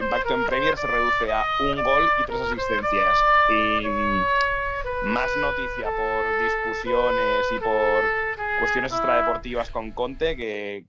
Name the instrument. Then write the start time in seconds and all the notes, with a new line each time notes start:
oboe
0.00 C5
0.24 A#4
0.50 C5
0.76 D5
1.26 D#5
1.76 D5
2.29 A#4
2.57 C5
2.82 D5
3.82 C#5
4.84 B4
5.84 A4
6.86 B4
7.60 A4
8.37 G#4
8.90 E4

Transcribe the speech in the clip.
impacto en Premier se reduce a un gol y tres asistencias. Y mm, más noticia por discusiones y por cuestiones extradeportivas con Conte que,